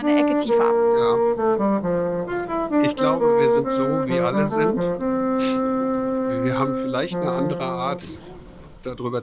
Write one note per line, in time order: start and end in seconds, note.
0.00 0.45 D4
0.47 1.36 A#3
1.36 1.57 A3
1.57 1.80 G3
1.81 2.26 F3
2.26 2.47 F4
2.47 2.69 E4
2.69 2.92 D4
2.97 3.18 C4
3.18 3.63 A#3
3.63 4.08 C4
4.08 4.31 F3
4.32 4.49 G3
4.49 4.72 A3
4.76 4.97 F3
4.97 7.10 C4
7.10 8.00 F3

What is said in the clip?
eine Ecke tiefer. Ja. Ich glaube, wir sind so, wie alle sind. Wir haben vielleicht eine andere Art, darüber